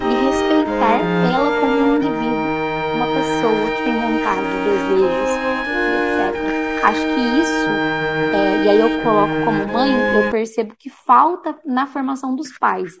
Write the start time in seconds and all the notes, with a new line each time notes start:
0.00 C4 D#4 G4 D#5
0.35 A#3
0.65 G#3 C5 F5
0.96 F3 G#4
1.33 A#3 D4 A#4
1.99 D#3 D#4 G5
3.66 D#4
4.34 C#4
4.99 C4 C5 G#5
5.65 D4 F4 A#4
6.33 D#4 G5
7.66 D#3
8.33 D#4
9.02 D#3
9.67 G#3 C5 G#5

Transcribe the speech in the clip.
E respeitar ela como um indivíduo, uma pessoa que tem vontade, desejos e etc. Acho que isso, é, e aí eu coloco como mãe, eu percebo que falta na formação dos pais.